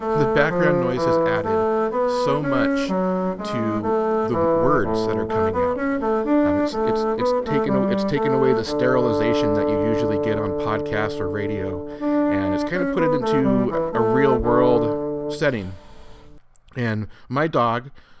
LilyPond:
\new Staff \with { instrumentName = "bassoon" } { \time 4/4 \tempo 4 = 125 a4 f4 e4 a4 | b4 cis'4 fis4 gis4 | a4 e4 a,4 a8 b8 | cis'8 a8 d'4 a4 b8 a8 |
g4 a4 d2~ | d1~ | d4 d'4. cis'8 b8 a8 | g8 e8 a4 d2 | }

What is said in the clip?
The background noise has added so much to the words that are coming out. Um, it's it's it's taken it's taken away the sterilization that you usually get on podcasts or radio, and it's kind of put it into a real world setting. And my dog